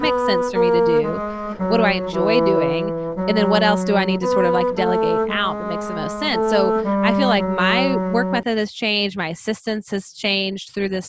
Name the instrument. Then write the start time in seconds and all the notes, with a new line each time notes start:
bassoon
0.00 B3
0.54 A#3
1.01 G#3
1.58 F#3
2.11 E3
3.15 F#3
4.20 B3
4.76 A3
5.27 G#3
6.31 A3
6.83 G3
7.37 F#3